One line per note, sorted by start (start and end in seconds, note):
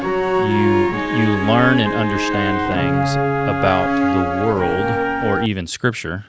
0.00 0.91 F#3
0.00 0.47 F#4
0.00 1.82 C#5
0.00 0.93 A#5
0.47 0.92 F4
0.91 2.73 G#3
0.91 1.37 D#4
0.91 2.31 G#5
1.37 1.83 C#4
1.84 2.72 D#4
1.84 2.75 C5
2.31 2.74 F#5
2.72 3.66 C#3
2.72 5.45 C#4
2.72 4.57 G#4
2.72 4.56 F5
3.66 4.57 C#4
4.58 5.46 A#3
4.58 5.46 A#4
4.58 5.46 G5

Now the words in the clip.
you you learn and understand things about the world or even scripture.